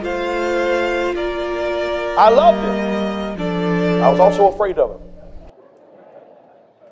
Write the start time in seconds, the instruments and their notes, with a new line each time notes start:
0.00 cello A3, viola F4, violin C5 F5
1.14 cello A#3, violin A#4 D5
2.23 cello G3, viola A#3, violin D#5
3.34 cello F3, viola D4, violin A4 D5